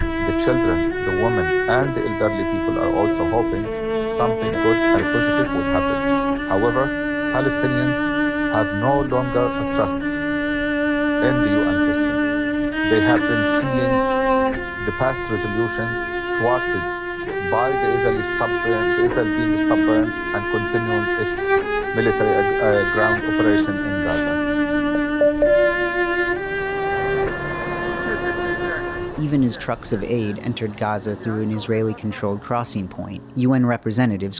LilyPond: \new Staff \with { instrumentName = "cello" } { \time 4/4 \tempo 4 = 66 e'4 fis'4 e'2 | a4 e'8 d'8 cis'4 d'4~ | d'2 cis'4 d'4~ | d'2 dis'8 d'8 c'4 |
f'2. g'4 | f'4 dis'4 f'4. g'16 gis'16 | g'4 f'8 dis'8 d'2 | f'4 g'4 f'2 | }